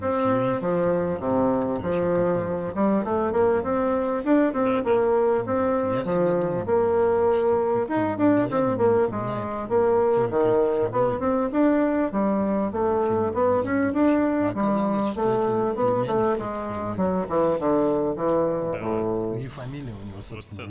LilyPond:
\new Staff \with { instrumentName = "bassoon" } { \time 4/4 \tempo 4 = 99 c'4 f4 c4 f4~ | f8 g8 a8 ais8 c'4 d'8 c'8 | ais4 c'4 f4 ais4~ | ais4 dis'8 d'8 c'8 ais8 gis4 |
ais4 dis4 b8 c'8 d'4 | g4 a4 b8 cis'8 d'4 | g4 a4 b8 a8 gis4 | fis8 e8 d4 e4 a,4 | }